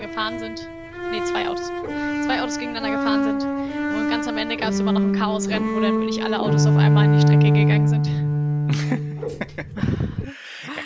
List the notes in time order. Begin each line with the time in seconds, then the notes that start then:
0.00 E4
0.92 F4
1.86 D4
2.77 C#4
3.68 D4
4.62 G3
5.55 A3
6.46 D3